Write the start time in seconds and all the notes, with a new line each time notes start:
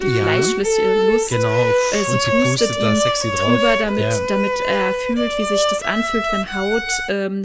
0.00 F#4
0.63 A4
1.30 B4
1.92 C#5
2.57 D5
3.21 C#5
3.86 B4
5.16 D5
5.81 E5
6.47 F#5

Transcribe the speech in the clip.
Die ja, fleischliche Lust. Genau. Äh, sie, sie, pustet, pustet ihm sexy drauf. drüber, damit, ja. damit er fühlt, wie sich das anfühlt, wenn Haut ähm,